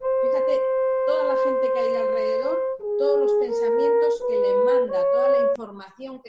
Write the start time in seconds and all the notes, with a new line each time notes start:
0.00 C5
2.79 G#4
3.48 A#4
4.20 B4
4.88 C#5